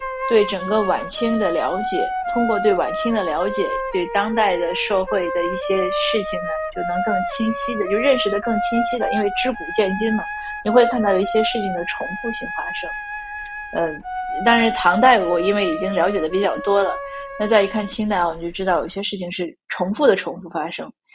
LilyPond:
\new Staff \with { instrumentName = "flute" } { \time 4/4 \tempo 4 = 107 c''4 cis''4 dis''4 fis''4 | f''4 dis''8 cis''8 c''4 ais'4~ | ais'4 c''4 d''4 dis''4 | f''4 cis''4 dis''4 f''4 |
g''8 fis''8 gis''2 f''8 dis''8 | f''8 fis''8 gis''2.~ | gis''4 fis''4. f''8 dis''4~ | dis''4 cis''2. | }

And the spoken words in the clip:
对整个晚清的了解，通过对晚清的了解，对当代的社会的一些事情呢，就能更清晰的就认识的更清晰了。因为知古见今嘛，你会看到有一些事情的重复性发生。嗯，但是唐代我因为已经了解的比较多了，那再一看清代，我们就知道有些事情是重复的重复发生。